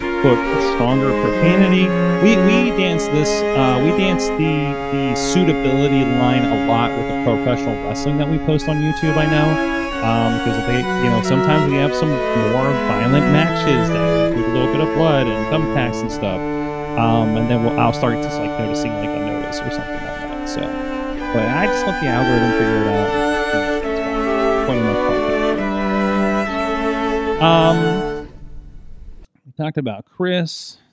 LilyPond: <<
  \new Staff \with { instrumentName = "violin" } { \time 4/4 \tempo 4 = 68 ais'4 c''4 cis''4 dis''4~ | dis''4 f''2.~ | f''4.~ f''16 gis''4. fis''8.~ | fis''8. e''8 dis''4 e''4. d''16~ |
d''16 cis''2 fis''4.~ fis''16~ | fis''1 | g''2 fis''4 e''4 | d''4 e''2 fis''4 | }
  \new Staff \with { instrumentName = "violin" } { \time 4/4 f'8 g'8 gis'2.~ | gis'1~ | gis'2~ gis'16 cis''4.~ cis''16~ | cis''16 b'8 ais'8 b'2 a'8 gis'16~ |
gis'16 a'2.~ a'8.~ | a'1 | b'4 a'2~ a'8 g'8 | fis'4 b'4 a'2 | }
  \new Staff \with { instrumentName = "viola" } { \time 4/4 cis'4 dis'4 cis'2 | c'4 cis'2.~ | cis'2~ cis'16 e'4 cis'8.~ | cis'16 fis'2 b4 e'8.~ |
e'2~ e'16 d'4.~ d'16~ | d'1~ | d'4 e'4 d'4 cis'4 | d'2 cis'4 a4 | }
  \new Staff \with { instrumentName = "cello" } { \time 4/4 ais4 gis8 fis8 f8 fis8 gis4~ | gis4 cis2.~ | cis2~ cis16 cis'4 ais8.~ | ais16 fis4 b8 a8 gis8 fis8 e8.~ |
e16 a4 a,4 d4.~ d16~ | d2 d'4 c'4 | b4 cis'4 d'4 a4 | b8 a8 g4 a4 d4 | }
>>